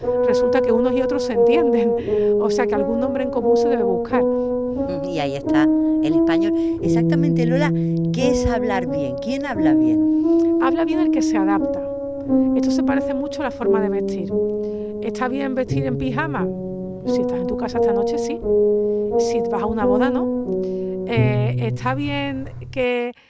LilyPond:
\new Staff \with { instrumentName = "tuba" } { \time 4/4 \tempo 4 = 88 b2 ais4 gis4 | cis'4 ais4 b4 cis'4 | dis'4 e'4 e2 | b4 cis'4 dis'4 e'4 |
dis'4 cis'4 c'4 cis'4 | g4 gis2 cis4 | fis4 b4 ais4 gis4 | ais4 b4 fis4 b,4 | }